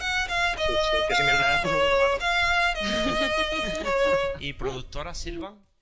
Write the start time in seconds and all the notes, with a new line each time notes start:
0.00 F#5
0.28 F5
0.57 D#5
1.10 F5
1.64 C#5
2.20 F5
2.74 D#5
3.84 C#5